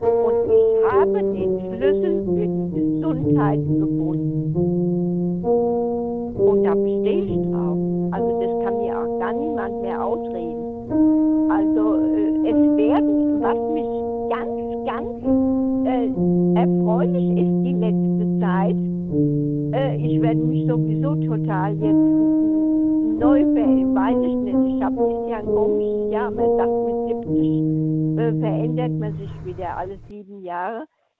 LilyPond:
\new Staff \with { instrumentName = "tuba" } { \time 4/4 \tempo 4 = 66 ais8 a8 g8 fis8 g8 f8 dis8 d8 | dis4 f4 ais4 g4 | f4 ais2. | dis'4.~ dis'16 d'4 ais4~ ais16~ |
ais8. c'4 f2~ f16~ | f4 d4 dis2 | dis'4. d'8 c'8 b8 c'8 ais8 | gis4 ais4 dis2 | }